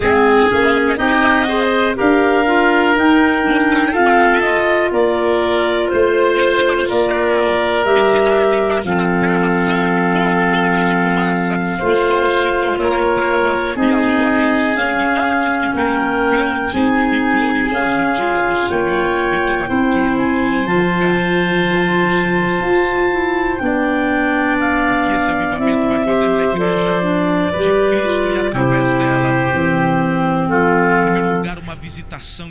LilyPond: <<
  \new Staff \with { instrumentName = "clarinet" } { \time 4/4 \tempo 4 = 61 gis'4 dis''4 f''4 g''4 | f''8 dis''8 d''4 c''4 d''4 | e''4 f''2.~ | f''4 cis''4 dis''4 f''4 |
g''4 gis''4 f''4 g''4~ | g''8 gis''8 a''2. | g''4 f''4 e''4 d''4~ | d''4 c''2 a'4 | }
  \new Staff \with { instrumentName = "oboe" } { \time 4/4 gis'4 g'8 c''8 ais'2 | a'4 ais'4 c''4 ais'4~ | ais'4 a'2. | c''4 ais'4 gis'2 |
ais'4 gis'2 cis''4 | c''1 | d''2~ d''8 c''4. | b'4 g'2 f'4 | }
  \new Staff \with { instrumentName = "clarinet" } { \time 4/4 c'8 cis'8 dis'8 gis'8 g'8 f'8 dis'8 d'8 | c'8 f'2.~ f'8 | g'4 c'2. | f'2 dis'4 cis'4~ |
cis'4 dis'4 cis'8 f'4. | e'4 f'2~ f'8 e'8 | d'2 e'8 g'8 a'8 d'8 | g'8 f'8 e'4 c'2 | }
  \new Staff \with { instrumentName = "tuba" } { \time 4/4 gis8 ais8 c'4 d'4 dis'4 | f'4 ais4 a4 ais4 | g4 f2. | a4 ais4 c'4 cis'4 |
ais4 c'4 cis'4 ais4 | c'4 f2 f'4 | b2 c'4 f4 | g4 c4 e4 f4 | }
>>